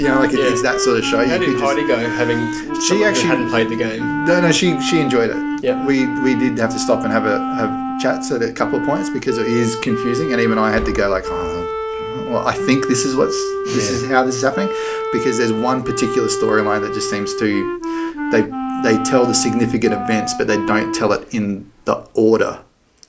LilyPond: \new Staff \with { instrumentName = "clarinet" } { \time 4/4 \tempo 4 = 91 d'8 fis'8 g'8 cis'8 fis'8 e'8 dis'4 | e'2 d'4 c'4 | d'8 c'8 d'4 c'2~ | c'4 d'4 a'4 g'4~ |
g'4 a'2 g'4~ | g'2 a'2 | g'2~ g'8 f'8 e'8 d'8 | c'2 b4 e'4 | }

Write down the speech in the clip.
you know, like it, it's that sort of show. How you did could just, Heidi go? Having she actually- hadn't played the game. no, no, she she enjoyed it. Yeah. we we did have to stop and have a have chats at a couple of points because it is confusing, and even I had to go like, oh, well, I think this is what's this is how this is happening because there's one particular storyline that just seems to they they tell the significant events, but they don't tell it in the order